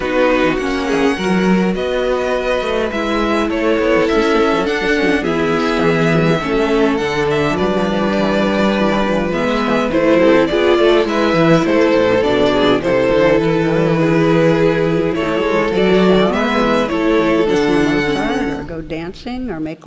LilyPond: <<
  \new Staff \with { instrumentName = "violin" } { \time 4/4 \tempo 4 = 103 b'4 fis''2 dis''4~ | dis''4 e''4 cis''4 e''4 | fis''4 e''2. | fis''8 e''8 d''2. |
e''4 c''4 d''4 e''4 | c''4 d''4 c''4 b'4~ | b'2 cis''4 d''4 | e''4 cis''4 fis''2 | }
  \new Staff \with { instrumentName = "violin" } { \time 4/4 fis'4. gis'8 ais'4 b'4~ | b'2 a'2~ | a'4 gis'2 a'4~ | a'4 b'2.~ |
b'4. a'8 gis'8 a'8 b'4 | a'4. gis'8 a'2 | gis'2 a'2 | b'4 a'2. | }
  \new Staff \with { instrumentName = "viola" } { \time 4/4 dis'4 cis'4 fis'2~ | fis'4 e'2. | d'8 cis'8 b2 cis'4 | d'1 |
b4 e'4 f'4 e'4~ | e'4 d'4 e'2~ | e'2. fis'4 | b4 e'4 d'4 cis'4 | }
  \new Staff \with { instrumentName = "cello" } { \time 4/4 b4 ais4 fis4 b4~ | b8 a8 gis4 a8 b8 cis'4 | d'4 e'4 e4 a4 | d4 g2. |
gis4 a8 c'8 b8 a8 gis8 e8 | a8 a,8 b,4 c8 d8 e4~ | e2 a8 gis8 fis4 | gis4 a4 d2 | }
>>